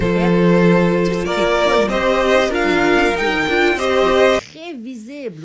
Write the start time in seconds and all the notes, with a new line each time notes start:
0.00 F3 F4 A4 C5
1.25 A#3 A#4 D5
1.87 C4 G4 C5 D#5
2.48 D4 F4 A#4 F5
3.14 D#4 G5
3.48 D4 F4
3.75 C4 G4 C5 D#5